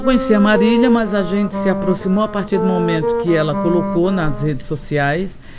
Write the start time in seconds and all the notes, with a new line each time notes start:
0.00 C4
0.52 A#3
1.00 G#3
1.50 G3
1.98 G#3
2.51 A3
3.00 A#3
3.25 G#3
3.50 G3
4.00 G#3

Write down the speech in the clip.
conhecia a Marília, mas a gente se aproximou a partir do momento que ela colocou nas redes sociais